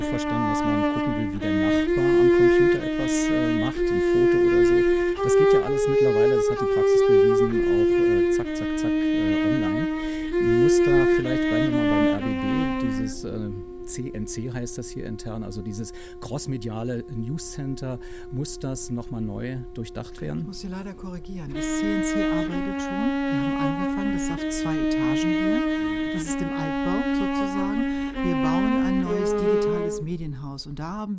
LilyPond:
\new Staff \with { instrumentName = "viola" } { \time 4/4 \tempo 4 = 64 d'4. dis'8 f'4 dis'4 | f'4. g'8 gis'4 g'4 | f'4 dis'2 f'4 | dis'8 d'8 c'4 f'2~ |
f'1~ | f'2. dis'4 | cis'2 dis'2 | cis'2 c'4 gis4 | }